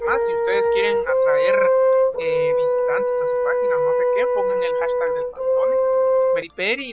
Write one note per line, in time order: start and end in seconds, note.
0.00 1.05 A#4
1.05 2.12 C5
2.14 5.35 B4
5.36 6.42 C5